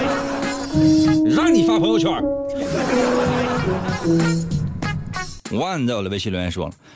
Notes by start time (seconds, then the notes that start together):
0.00 C#4
0.71 D#4
1.42 E4
2.19 C#4
2.90 B3
3.64 F#3
4.03 E3